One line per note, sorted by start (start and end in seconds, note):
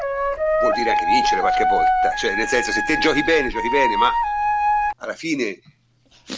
0.00 0.35 C#5
0.37 0.72 D#5
0.72 1.41 G#5
1.41 2.10 F#5
2.10 3.50 G#5
3.53 4.22 A#5
4.22 4.92 G#5